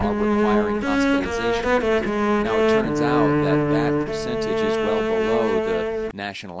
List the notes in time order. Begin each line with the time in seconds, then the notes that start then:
0.00 G#3
0.82 C#4
1.24 A#3
1.63 B3
1.81 A3
2.05 G#3
2.46 A3
2.84 D3
4.06 A3